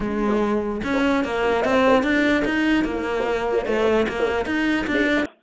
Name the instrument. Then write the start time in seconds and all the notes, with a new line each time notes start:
cello
0.00 G#3
0.83 C#4
1.24 A#3
1.64 C4
2.03 D4
2.44 D#4
2.84 A#3
3.65 A3
4.08 A#3
4.45 D#4
4.86 D4